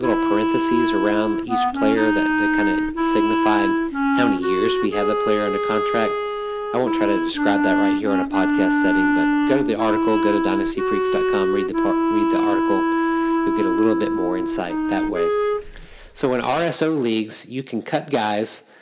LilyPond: \new Staff \with { instrumentName = "clarinet" } { \time 4/4 \tempo 4 = 123 e'2. b8 cis'8 | dis'2 e'2 | cis'4 fis'4 gis'2~ | gis'2 e'4 d'4~ |
d'8 cis'8 d'2. | e'2 fis'2 | e'1~ | e'2 dis'4 gis'4 | }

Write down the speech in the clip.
little parentheses around each player that, that kind of signified how many years we have the player under contract. I won't try to describe that right here on a podcast setting, but go to the article, go to dynastyfreaks.com, read the par- read the article. You'll get a little bit more insight that way. So in RSO leagues, you can cut guys